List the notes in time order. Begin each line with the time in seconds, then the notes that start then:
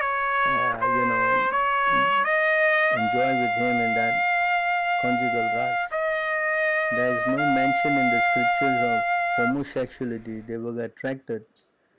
0.00 C#5
0.80 C5
1.51 C#5
2.24 D#5
2.96 F5
5.91 D#5
7.37 F5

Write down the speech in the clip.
uh, you know, enjoy with him in that conjugal ras. There is no mention in the scriptures of homosexuality. They were attracted